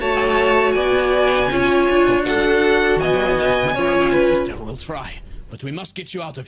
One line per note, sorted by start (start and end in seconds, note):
0.00 0.75 A3
0.00 1.50 F#4
0.00 0.74 C#5
0.00 0.71 A5
0.71 1.50 B3
0.71 1.49 D5
0.71 2.21 G#5
1.51 1.88 C#4
1.51 2.22 F4
1.51 2.26 C#5
1.89 3.00 D4
2.22 3.72 F#4
2.22 3.01 A4
2.22 2.99 F#5
2.99 3.74 B3
2.99 3.74 D#5
2.99 4.49 G#5
3.74 4.49 C#4
3.74 4.53 F4
3.74 4.11 C#5
4.11 4.49 B4